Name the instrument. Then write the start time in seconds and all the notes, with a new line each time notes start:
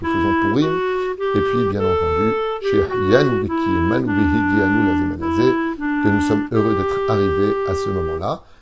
clarinet
0.01 E4
0.58 F#4
1.17 G4
1.76 A4
2.61 G4
2.87 F#4
3.45 E4
4.03 D4
5.18 E4
5.76 D4
6.52 G4